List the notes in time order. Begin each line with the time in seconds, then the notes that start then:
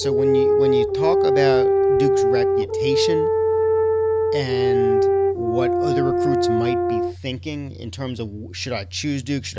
0.00 G#4
0.88 G4
2.68 A4
4.46 G4
5.34 F4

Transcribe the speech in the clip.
So when you when you talk about Duke's reputation and what other recruits might be thinking in terms of should I choose Duke, should